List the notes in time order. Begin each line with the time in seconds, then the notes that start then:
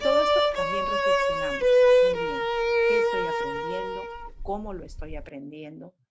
0.00 D5
0.55 C#5
1.60 B4
2.13 A#4